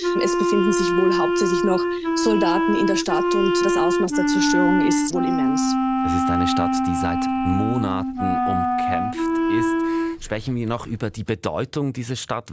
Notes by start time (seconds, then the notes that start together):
0.00 F4
2.01 E4
3.06 F4
4.09 D4
5.11 C4
8.14 B3
9.14 E4